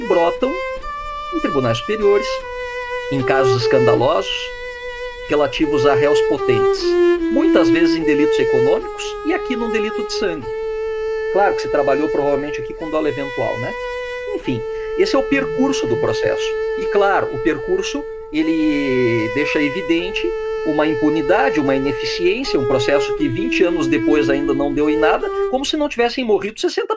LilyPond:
\new Staff \with { instrumentName = "viola" } { \time 4/4 \tempo 4 = 75 b'8 c''8 d''4. c''8 b'4 | g'8 a'8 b'2 a'4 | g'8 f'8 e'4 a'4 gis'4~ | gis'4 a'2. |
b'2 a'2~ | a'2. b'4~ | b'4 a'2. | gis'4 e'2 a'8 g'8 | }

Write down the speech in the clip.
brotam em tribunais superiores, em casos escandalosos relativos a réus potentes, muitas vezes em delitos econômicos e aqui num delito de sangue. Claro que se trabalhou provavelmente aqui com dolo eventual, né? Enfim, esse é o percurso do processo. E claro, o percurso ele deixa evidente uma impunidade, uma ineficiência, um processo que 20 anos depois ainda não deu em nada, como se não tivessem morrido 60